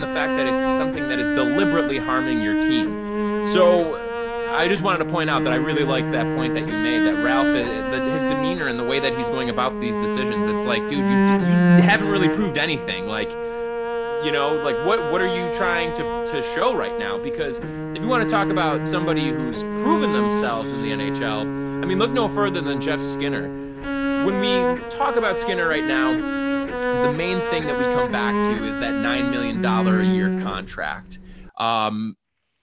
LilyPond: \new Staff \with { instrumentName = "cello" } { \time 4/4 \tempo 4 = 63 c'4 d'4 dis'4 gis4 | ais4 dis2 dis'8 d'8 | c'4 ais4 gis4. g8 | f8 dis8 ais2.~ |
ais2~ ais8 dis4.~ | dis8 gis4 cis2~ cis8~ | cis4 cis'8 b8 ais4 dis'8 cis'8 | b8 ais8 b8 gis8 cis'4 fis4 | }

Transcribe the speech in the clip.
the fact that it's something that is deliberately harming your team. So I just wanted to point out that I really like that point that you made that Ralph, uh, the, his demeanor and the way that he's going about these decisions. It's like, dude, you you haven't really proved anything. Like, you know, like what what are you trying to to show right now? Because if you want to talk about somebody who's proven themselves in the NHL, I mean, look no further than Jeff Skinner. When we talk about Skinner right now, the main thing that we come back to is that nine million dollar a year contract. Um,